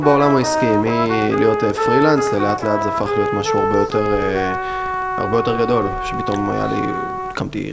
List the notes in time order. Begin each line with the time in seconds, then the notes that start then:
0.01 F#4
0.19 E4
0.42 D#4
0.88 E4
1.09 F#4
1.31 G#4
1.76 A4
2.16 G#4
2.38 F#4
2.61 E4
3.05 G#4
3.44 A4
3.91 G#4
4.33 F#4